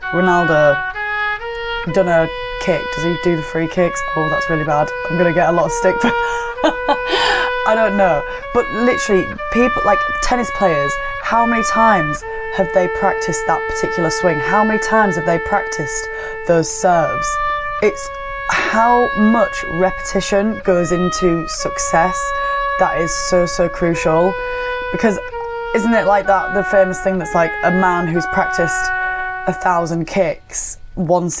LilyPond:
\new Staff \with { instrumentName = "oboe" } { \time 4/4 \tempo 4 = 64 fis'4 gis'8 ais'8 b'2 | cis''4 b'4 ais'4 b'4~ | b'4 cis''4 d''4 cis''4 | d''4 a'2.~ |
a'2 d''4 cis''4~ | cis''2 dis''4 cis''4~ | cis''4. b'4. ais'4 | fis'4 gis'4 fis'2 | }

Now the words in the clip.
Ronaldo done a kick? Does he do the free kicks? Oh, that's really bad. I'm going to get a lot of stick for that. I don't know. But literally, people like tennis players, how many times have they practiced that particular swing? How many times have they practiced those serves? It's how much repetition goes into success that is so so crucial. Because isn't it like that the famous thing that's like a man who's practiced a thousand kicks once